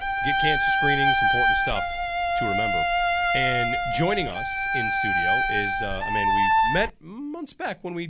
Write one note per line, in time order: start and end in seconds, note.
0.00 1.71 G5
1.74 4.31 F5
4.34 6.00 G5
6.00 6.85 A5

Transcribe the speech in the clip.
get cancer screenings, important stuff to remember. And joining us in studio is uh, a man we met months back when we